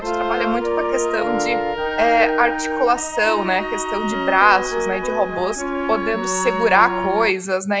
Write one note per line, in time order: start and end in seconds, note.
0.00 0.58 A3
0.00 1.76 F4
0.00 0.58 C5
0.00 0.62 F5
0.59 1.17 A#3
0.59 2.95 A#4
0.59 0.91 D5
0.91 1.17 D#5
1.17 1.75 D3
1.17 1.75 F5
1.75 2.92 D#3
1.75 3.24 D#4
1.75 2.92 G5
2.92 4.09 D#4
2.92 5.58 D#5
2.92 4.38 A#5
3.24 3.53 F4
3.55 5.57 F#4
4.09 4.37 C#4
4.37 4.67 B3
4.37 6.15 G#5
4.70 4.99 A#3
5.00 5.27 B3
5.27 5.55 G#3
5.55 6.13 C#4
5.55 6.15 F4
5.55 7.30 C#5
6.13 7.29 F#3
6.13 6.73 F#4
6.13 7.30 A#5
6.73 7.30 F4